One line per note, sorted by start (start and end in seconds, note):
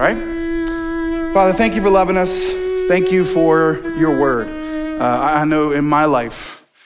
0.00 2.18 E4
2.18 3.81 F#4
3.82 4.36 E4
4.38 5.47 D#4